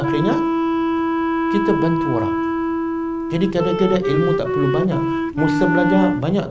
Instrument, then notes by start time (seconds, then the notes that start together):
clarinet
0.00 E4
3.55 A4
3.99 G4
4.42 F#4
4.87 E4
5.33 D4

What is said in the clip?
akhirnya kita bantu orang. Jadi kadang-kadang ilmu tak perlu banyak. Musa belajar banyak